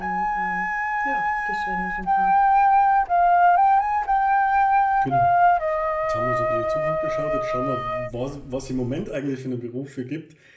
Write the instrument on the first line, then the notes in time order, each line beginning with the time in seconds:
flute
0.00 G#5
2.04 G5
3.07 F5
3.56 G5
3.79 G#5
4.06 G5
5.09 F5
5.59 D#5